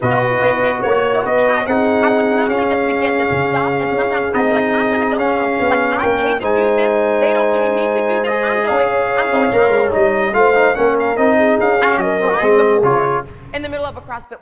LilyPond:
<<
  \new Staff \with { instrumentName = "trumpet" } { \time 4/4 \tempo 4 = 145 dis''2 cis''4 dis''4 | fis''2 f''2~ | f''2~ f''8 dis''4.~ | dis''8 f''2 g''4 gis''8~ |
gis''1 | dis''4 f''2. | dis''4 f''4 fis''8 f''8 dis''4 | f''4 dis''2 cis''4 | }
  \new Staff \with { instrumentName = "horn" } { \time 4/4 b'2 cis''4 b'4 | gis'1~ | gis'1~ | gis'2~ gis'8 ais'4 c''8~ |
c''1~ | c''4 cis''2.~ | cis''4 c''4 ais'4. gis'8~ | gis'4 ais'4 gis'2 | }
  \new Staff \with { instrumentName = "trombone" } { \time 4/4 fis'1 | dis'2 cis'2~ | cis'2~ cis'8 dis'4.~ | dis'8 cis'2. dis'8~ |
dis'1 | gis'2. ais'4 | dis'4 f'8 dis'8 cis'4 dis'4~ | dis'8 cis'4 c'16 ais16 c'4 f'4 | }
  \new Staff \with { instrumentName = "tuba" } { \time 4/4 b,4 b4 ais4 b4 | c'2 cis'2 | cis4. cis'4 c'4.~ | c'8 cis'4 b4 ais4 gis8~ |
gis1~ | gis4 cis'4. c'8 ais8 gis8 | g4 a4 ais4 c'4 | cis'4 fis4 gis4 cis4 | }
>>